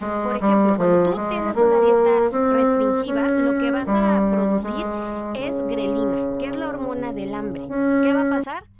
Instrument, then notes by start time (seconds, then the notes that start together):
bassoon
0.00 G#3
0.40 G3
0.77 F3
1.15 G#3
1.54 A#3
2.31 C4
3.06 C#4
3.86 G3
4.62 G#3
5.37 C#3
7.68 C#4